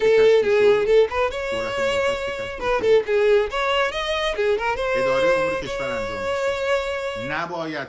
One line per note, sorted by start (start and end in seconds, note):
0.00 0.43 A4
0.43 0.86 G#4
0.86 1.08 A4
1.09 1.30 B4
1.30 2.59 C#5
2.59 2.81 B4
2.81 3.03 A4
3.06 3.50 G#4
3.50 3.91 C#5
3.91 4.35 D#5
4.36 4.58 G#4
4.58 4.75 A#4
4.75 5.62 C5
5.65 7.37 C#5